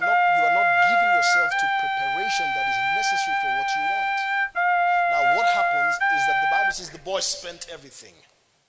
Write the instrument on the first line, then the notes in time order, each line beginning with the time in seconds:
trumpet
0.00 F5
1.50 G5
4.54 F5
6.00 G5